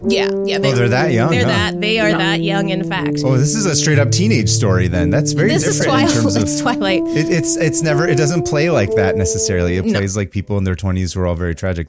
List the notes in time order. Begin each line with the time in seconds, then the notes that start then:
0.02 G3
0.97 F3
1.98 E3
2.95 D3
3.93 A2
4.92 D3
5.88 D4
6.88 E4
7.88 F4
8.86 A3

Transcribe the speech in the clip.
Yeah, yeah. Oh, they, Oh, they're that young. They're huh? that. They are Yeah. that young. In fact, Oh, this is a straight up teenage story. Then that's very this is different in terms of. it's Twilight. It, it's it's never it doesn't play like that necessarily. It plays like people in their twenties who are all very tragic.